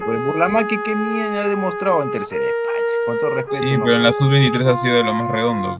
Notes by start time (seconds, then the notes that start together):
0.00 G#4
2.29 A#4
3.46 G#4
4.63 F4